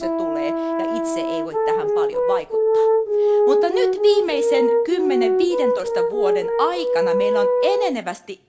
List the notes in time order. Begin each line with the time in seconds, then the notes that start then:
0.00 E4
1.51 A4
1.81 G#4
2.13 B4
2.50 A4
3.06 G#4
3.67 F#4
3.96 G#4
4.29 A#4
4.88 F#4
5.49 B4
5.83 A#4
6.11 G#4
6.41 A#4
6.72 B4